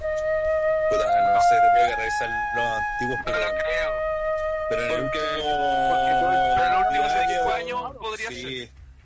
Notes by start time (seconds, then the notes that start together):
0.00 D#5
1.06 F5
1.86 G#5
3.24 D#5
5.40 F#5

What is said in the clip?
Puta, no, No. sé, tendría que revisar los antiguos, No pero, lo creo. pero en el Porque- último. porque el- pero en los últimos cinco años podría sí,